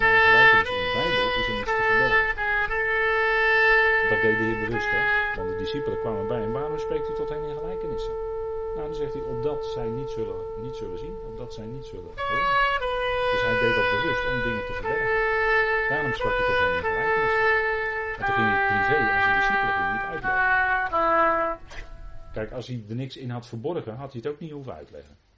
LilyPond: \new Staff \with { instrumentName = "oboe" } { \time 4/4 \tempo 4 = 89 a'4 b'4. a'4 gis'8 | a'2. gis'4 | a'1~ | a'1~ |
a'2 cis''4 b'4~ | b'2 a'2 | b'4 a'2 g'4~ | g'2 fis'4 e'4 | }